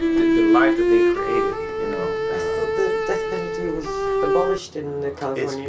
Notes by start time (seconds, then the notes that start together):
0.00 E4
0.76 F4
1.14 G4
1.52 A4
3.84 G4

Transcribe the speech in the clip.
the, the life that they created, you know. I thought the death penalty was abolished in uh, It's, California.